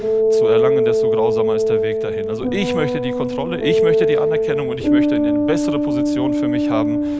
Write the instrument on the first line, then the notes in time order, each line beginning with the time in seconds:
tuba
0.00 A3
2.42 B3
3.59 A3
4.83 D4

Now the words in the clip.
zu erlangen, desto grausamer ist der Weg dahin. Also ich möchte die Kontrolle, ich möchte die Anerkennung und ich möchte eine bessere Position für mich haben.